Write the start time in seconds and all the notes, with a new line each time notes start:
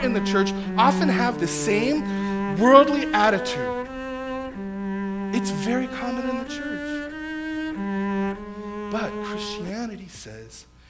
0.00 G3
0.65 F#3
1.28 D3
1.96 G3
2.57 D#4
3.22 B3
3.86 C4
4.54 G3
5.82 C4
6.46 D4
7.10 D#4
7.75 G3
8.35 G#3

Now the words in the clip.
in the church often have the same worldly attitude. It's very common in the church. But Christianity says